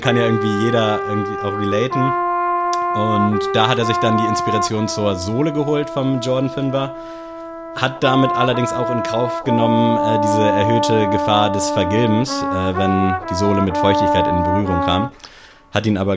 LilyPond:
\new Staff \with { instrumentName = "trombone" } { \time 4/4 \tempo 4 = 127 g'1 | f'2. g'4 | f'2 e'2~ | e'1~ |
e'4 f'4 e'2 | d'1~ | d'2 cis'4 fis'4 | e'4 d'2 cis'4 | }